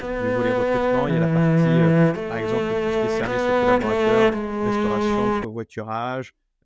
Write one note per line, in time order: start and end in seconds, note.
0.00 1.07 B3
1.07 2.14 E3
2.14 3.23 A3
3.26 3.81 B3
3.82 4.32 A3
4.32 5.41 G#3